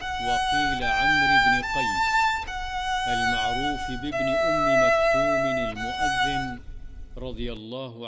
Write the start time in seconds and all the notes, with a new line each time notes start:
0.00 F#5
0.81 G5
1.62 A5
2.47 F#5
4.11 E5
5.75 F#5